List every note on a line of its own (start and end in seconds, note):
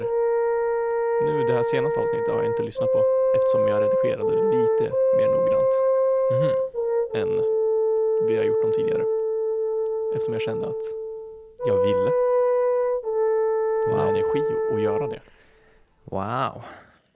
0.00 2.71 A#4
2.75 4.19 C5
4.19 4.90 A4
4.90 6.71 C5
6.74 7.10 A#4
7.10 11.59 A4
11.59 13.03 B4
13.03 15.20 A4